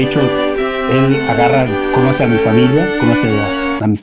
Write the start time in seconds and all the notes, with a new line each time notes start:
0.00 B3 D4 G4 D5
0.56 C4 E5
1.09 A3 A4 F#5
1.64 B3 D4 G4 G5
2.19 A3 C#4 A4
2.74 D4 F#5
2.99 B4
3.27 A#3 C#4 C#5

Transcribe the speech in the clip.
hecho, él agarra, conoce a mi familia, conoce a, mis